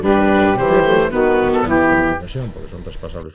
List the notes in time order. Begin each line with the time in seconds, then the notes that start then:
0.00 G3 D4 G4 B4
0.55 E3 G3 C5
0.85 A3
1.10 D#3 B3 F#4 B4
1.53 A4
1.64 E3 E4 G4